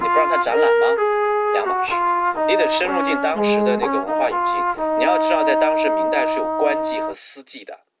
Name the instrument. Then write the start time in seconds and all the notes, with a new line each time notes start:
trombone
0.00 F4
0.50 A#4
0.97 G#4
1.65 F#4
1.90 F4
2.35 D#4
2.86 C#4
3.34 G#3
3.84 C#4
4.06 D#4
4.31 F4
4.77 D#4